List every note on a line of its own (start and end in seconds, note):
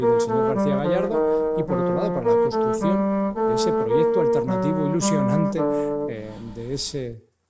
0.00 0.26 A#3
0.26 0.53 A3
0.53 0.81 G3
0.82 1.09 F3
1.09 1.65 D#3
1.67 2.22 F3
2.23 2.50 A#3
2.50 2.78 A3
2.80 3.34 G3
3.34 3.88 A3
3.88 4.43 A#3
4.46 4.99 F#3
4.99 5.54 G3
5.55 6.11 D3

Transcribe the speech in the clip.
y del señor García Gallardo, y por otro lado, para la construcción de ese proyecto alternativo ilusionante, eh, de ese